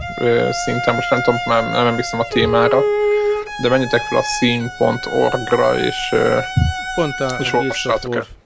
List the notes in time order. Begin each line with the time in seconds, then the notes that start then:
0.00 F5
2.31 G#4
3.46 G#5
4.59 F#5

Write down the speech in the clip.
szinten, most nem tudom, már nem emlékszem a témára, de menjetek fel a scene.org-ra, és Pont a Gears of War